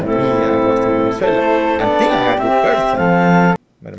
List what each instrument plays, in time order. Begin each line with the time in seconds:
0.00 cello A2, horn C4, flute E4, clarinet A4
1.21 cello A3, horn E4, flute A4, clarinet C5
1.80 cello B3, horn D4, clarinet D5
2.09 flute G4
2.37 cello C4, horn C4, clarinet E5
2.96 cello F3, flute A4, clarinet F5